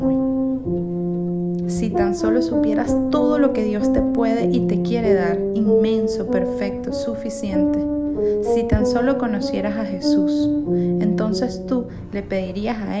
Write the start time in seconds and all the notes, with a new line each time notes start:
0.00 C4
0.65 F3
1.94 F4
2.18 E4
2.51 D4
2.86 C4
3.16 B3
3.79 C4
4.39 F3
5.03 G3
5.65 A3
6.27 B3
6.88 C#4
7.52 D4
8.15 G#3
8.45 A#3
8.78 B3
9.39 C#4
10.02 D4
10.66 F3
11.28 F#3